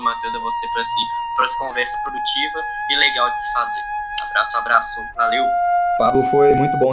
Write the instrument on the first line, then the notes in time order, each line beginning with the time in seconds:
flute
0.00 A#5
1.70 G#5
5.15 F5
5.98 F#5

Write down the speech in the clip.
Matheus a você por, esse, por essa conversa produtiva e legal de se fazer. Abraço, abraço, valeu! Pablo, foi muito bom